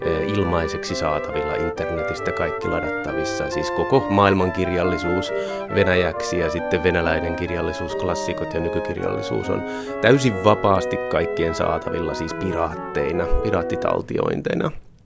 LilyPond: <<
  \new Staff \with { instrumentName = "trumpet" } { \time 4/4 \tempo 4 = 137 d''2 e''4 f''4 | g''8 f''8 e''4 f''4 g''4 | a''4 ais''4 a''8 g''8 f''4 | e''8 f''16 g''16 e''4 d''4 g''4~ |
g''4 gis''4 ais''4. gis''8~ | gis''8 fis''2 e''4.~ | e''8 dis''4 e''4 fis''8 b'4~ | b'4 a'4 gis'4 fis'4 | }
  \new Staff \with { instrumentName = "horn" } { \time 4/4 b'2 c''2 | d''4 a'4. d''8 c''4~ | c''4 d''4 e''4. d''8~ | d''4 cis''4 d''2 |
c''4 cis''2~ cis''8 c''8~ | c''8 cis''4 gis'2 fis'8~ | fis'4. gis'4. fis'4 | gis'4 fis'4 e'2 | }
  \new Staff \with { instrumentName = "trombone" } { \time 4/4 g'2. a'4 | g'2 f'8 ais'8 g'4 | f'2 e'4 f'8 a'8 | ais'8 e'8 a'8 g'8 f'8 e'8 d'4 |
dis'4 e'4 dis'2~ | dis'8 cis'4 dis'4 cis'4.~ | cis'8 b4. e'4. dis'8 | e'8 dis'8 cis'8 b16 a16 b2 | }
  \new Staff \with { instrumentName = "tuba" } { \time 4/4 g2 c'8 b8 a4 | b4 cis'4 d'4 e'4 | f'4 d'4 cis'4 d'4 | g4 a4 ais4 b4 |
c'4 cis'4 g4 dis8 gis8~ | gis8 ais4 c'4 cis'4 ais8~ | ais8 b4 gis4 ais8 b4 | e4 fis4 gis8 a8 b4 | }
>>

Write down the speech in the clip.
ilmaiseksi saatavilla internetistä kaikki ladattavissa, siis koko maailmankirjallisuus venäjäksi ja sitten venäläinen kirjallisuus, klassikot ja nykykirjallisuus on täysin vapaasti kaikkien saatavilla, siis piraatteina, piraattitaltiointeina